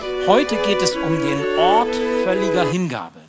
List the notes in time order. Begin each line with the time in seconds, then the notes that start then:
0.00 B3 F#4 B4 D5
0.46 G#4
0.69 F#4
0.92 C#4 E4 C#5
1.36 D4 F#4 A4
1.81 B3 E4 B4
2.29 E4 G#4
2.51 D4